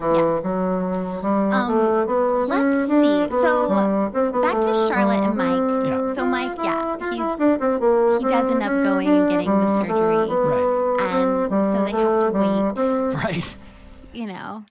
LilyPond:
\new Staff \with { instrumentName = "bassoon" } { \time 4/4 \tempo 4 = 146 e4 fis2 g4 | a4 b4 cis'4 d'4 | b4 g4 c'8 b8 a4 | g4 c'2 f'4 |
e'4 f'8 e'8 d'8 c'8 ais4 | c'4 cis'4 d'4 g4 | a4 b2 c'4 | g4 a4 g4 c'4 | }